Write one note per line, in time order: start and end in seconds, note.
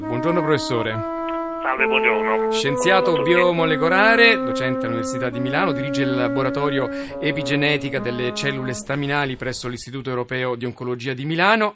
0.00 0.88 D#4
0.89 1.77 E4
1.77 2.63 A3
2.63 3.51 B3
3.54 5.30 C4
5.30 7.06 C#4
7.07 7.95 C#3
7.95 8.83 G#3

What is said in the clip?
Buongiorno professore. Salve, buongiorno. Scienziato buongiorno biomolecolare, docente all'Università di Milano, dirige il laboratorio epigenetica delle cellule staminali presso l'Istituto Europeo di Oncologia di Milano.